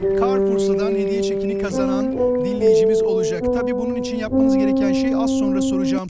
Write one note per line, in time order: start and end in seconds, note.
0.00 1.70 G3
1.71 2.14 C4
2.16 2.59 B3
2.59 3.40 A3
3.40 4.26 B3
4.31 5.98 C4